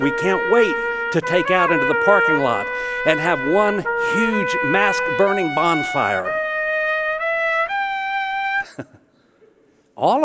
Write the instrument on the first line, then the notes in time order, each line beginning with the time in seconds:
trumpet
0.00 A#4
1.22 B4
1.44 C#5
1.67 B4
1.91 A#4
2.38 B4
3.84 A#4
4.31 B4
5.26 F#5
6.24 D#5
7.19 E5
7.68 G5